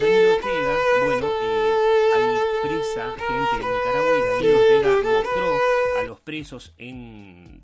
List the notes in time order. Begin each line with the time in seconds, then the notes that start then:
0.00 A4
0.42 B4
1.21 A4
3.18 A#4
3.62 B4
4.42 A4
4.83 G4
5.03 A4
5.24 B4